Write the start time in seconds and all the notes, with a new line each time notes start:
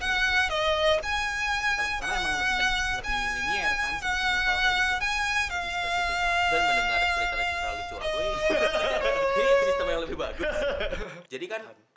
0.00 F#5
0.49 D#5
1.02 G#5
2.01 F#5
3.03 G#5
4.01 F#5
5.00 G#5
5.49 F5
8.01 D#5
9.00 C#5